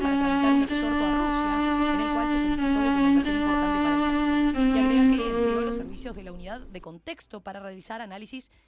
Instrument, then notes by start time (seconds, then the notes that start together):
viola
0.00 C#4
0.70 D4
2.58 C#4
3.25 D4
4.54 C4
5.17 A#3